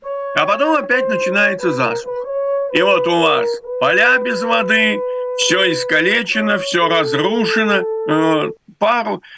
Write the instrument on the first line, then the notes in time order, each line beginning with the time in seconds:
horn
0.02 C#5
0.91 C5
1.35 C#5
1.59 B4
1.81 A#4
2.04 B4
2.24 C#5
2.69 B4
3.15 A#4
3.63 B4
6.31 C#5
6.78 A4